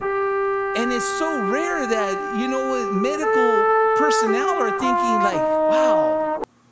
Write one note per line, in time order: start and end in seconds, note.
0.00 3.21 G4
3.21 4.27 A4
4.27 4.80 G4
4.82 5.32 F4
5.32 6.39 D#4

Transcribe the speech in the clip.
And it's so rare that, you know, what medical personnel are thinking, like, wow,